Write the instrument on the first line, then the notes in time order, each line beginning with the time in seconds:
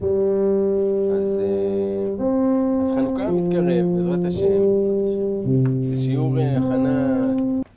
tuba
0.00 G3
2.18 C4
3.26 F3
4.35 G3
5.44 C3
6.54 C4